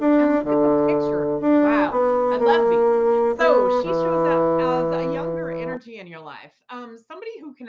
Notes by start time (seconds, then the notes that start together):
0.00 D4
0.44 D3
1.40 D4
1.90 B3
2.39 A#3
3.37 B3
3.83 E3